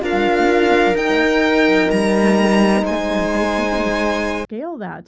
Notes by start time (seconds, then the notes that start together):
0.00 D4 F4 A#4 F5
0.94 D#4 G5
1.90 G3 A#5
2.82 G#3 C5 G#5